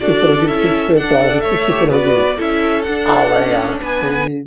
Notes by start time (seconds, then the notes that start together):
0.00 D4 F#4 A4 D5
0.47 C#4 E4 E5
0.96 D4 F#5
1.17 A4 D5
1.40 A3 C#5 E5
1.70 G4
1.89 B3 F#4 B4 D5
2.37 C#4 E4 A4 E5
2.82 D4 F#5
3.33 C#4
3.80 B3 B4 G#5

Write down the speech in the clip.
superhrdinských eh, tvářích těch superhrdinů ale já si